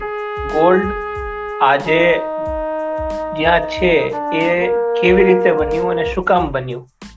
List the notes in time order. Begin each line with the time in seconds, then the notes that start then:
0.00 G#4
1.85 D#4
4.11 D4
4.58 A#3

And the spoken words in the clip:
gold આજે જ્યાં છે એ કેવી રીતે બન્યું અને શું કામ બન્યું?